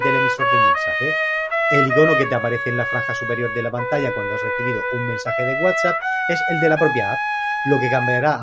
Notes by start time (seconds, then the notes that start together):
0.00 B4
0.38 C#5
0.74 D#5
1.50 E5
1.89 D#5
2.23 C#5
3.77 B4
5.25 E5
6.01 F#5
6.76 G#5